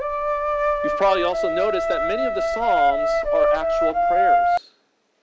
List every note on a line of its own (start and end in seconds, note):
0.00 1.30 D5
1.30 2.60 E5
2.60 2.91 F5
2.91 3.24 E5
3.24 3.57 D5
3.59 3.91 E5
3.92 4.57 F5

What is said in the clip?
You've probably also noticed that many of the Psalms are actual prayers